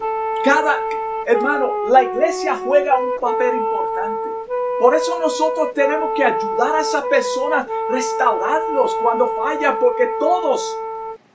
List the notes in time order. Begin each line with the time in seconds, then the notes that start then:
0.00 A4
1.29 G#4
1.92 F#4
2.88 B4
3.22 A4
4.47 B4
5.74 A4
6.99 B4
7.65 A4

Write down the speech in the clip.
Cada hermano, la iglesia juega un papel importante. Por eso nosotros tenemos que ayudar a esas personas, restaurarlos cuando fallan, porque todos,